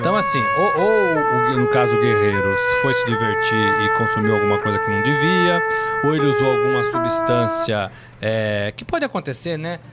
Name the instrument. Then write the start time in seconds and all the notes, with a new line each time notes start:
trumpet
0.00 C#5
0.77 B4
1.15 A4
1.56 G#4
2.31 B4
3.10 A4
4.23 G#4
4.62 A4
6.17 G#4
6.93 E4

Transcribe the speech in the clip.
Então, né? assim, ou, ou, no caso o Guerreiro foi se divertir e consumiu alguma coisa que não devia, ou ele usou alguma substância é, que pode acontecer, né?